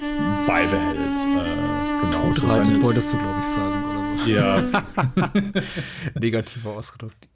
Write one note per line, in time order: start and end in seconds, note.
0.00 0.95 D4
0.95 1.42 C#4
1.44 2.39 D4
2.39 2.87 C#4
2.88 4.29 D4
4.29 4.77 B3